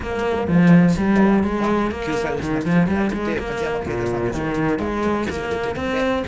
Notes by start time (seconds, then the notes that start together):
0.02 A#3
0.47 F3
0.97 G3
1.43 G#3
1.91 A#3
2.41 D#3
2.65 F3
2.87 G3
3.13 G#3
3.38 A#3
3.86 A#2
4.33 D#3
4.78 G#3
5.29 A#3
5.75 C4